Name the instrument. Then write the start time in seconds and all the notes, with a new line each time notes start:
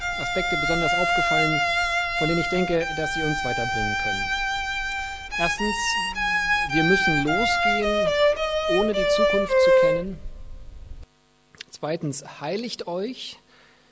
violin
0.00 F5
2.80 G5
5.31 G#5
5.58 A#5
6.15 G#5
6.69 G5
7.27 F5
7.82 D#5
8.07 D5
8.36 D#5
8.93 D5
9.48 C5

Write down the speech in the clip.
Aspekte besonders aufgefallen, von denen ich denke, dass sie uns weiterbringen können. Erstens, wir müssen losgehen, ohne die Zukunft zu kennen. Zweitens, heiligt euch